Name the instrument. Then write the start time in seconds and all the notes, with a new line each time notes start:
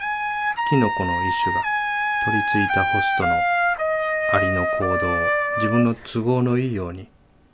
trumpet
0.00 G#5
0.56 A#5
1.63 G#5
2.69 G5
3.22 F5
3.77 D#5
4.81 D5